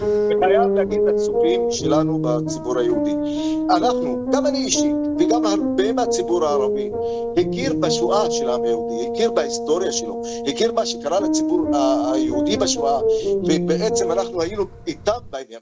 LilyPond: \new Staff \with { instrumentName = "tuba" } { \time 4/4 \tempo 4 = 134 gis4 g4 gis4 ais4 | dis4. dis'4 d'4 dis'8~ | dis'8 b4 c'4 d'4 dis'8~ | dis'8 c'4 ais4 gis4 ais8~ |
ais8 f8 dis8 ais2~ ais8~ | ais1~ | ais4 dis'4 d'4 dis'8 d'8 | c'8 ais8 a8 g8 f4 ais4 | }